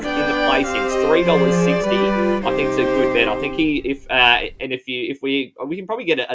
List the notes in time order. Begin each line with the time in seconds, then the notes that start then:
0.00 B3 D4 D5 G5
0.61 C4 G4 F5
0.67 C5
0.89 D#5
1.19 F3 G#4 D5
1.82 G3 G4 B4
2.15 F4
2.41 C3 D#4 G4 C5